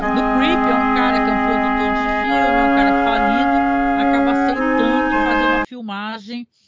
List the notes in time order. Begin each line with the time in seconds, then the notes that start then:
0.00 G#3 C4 G#4 D#5
2.26 C#3 C#4 F5
3.97 C#4
4.25 F#5
4.52 C4 D#4 G#5
5.11 G#3 C5